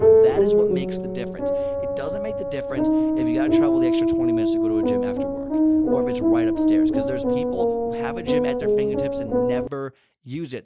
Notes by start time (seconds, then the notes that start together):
0.00 A3
0.36 G#3
0.69 F#3
1.38 C#4
2.77 D#4
3.48 E4
4.83 B3
5.16 C#4
5.50 D#4
5.87 B3
6.21 E4
6.55 D#4
6.93 C#4
7.24 B3
7.56 A#3
8.26 B3
8.61 G#3
8.93 C#4
9.31 B3